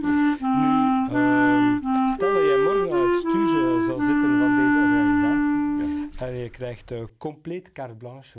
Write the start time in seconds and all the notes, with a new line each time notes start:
0.00 D4
0.40 C4
1.10 D4
1.80 C4
2.18 G4
2.88 F4
3.21 E4
3.95 D4